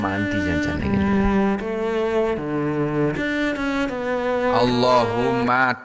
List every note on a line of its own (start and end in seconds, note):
0.00 0.78 D4
0.81 1.59 G3
1.59 2.37 A3
2.37 3.15 D3
3.16 3.55 D4
3.56 3.89 C#4
3.89 4.66 B3
4.69 5.47 A#3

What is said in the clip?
mandi janjane iki Allahumma